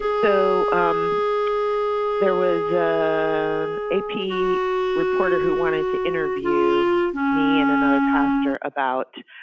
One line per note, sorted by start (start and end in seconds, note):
0.00 4.27 G#4
4.27 6.41 F#4
6.42 7.13 F4
7.13 8.55 C#4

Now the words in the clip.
so um, there was an AP reporter who wanted to interview me and another pastor about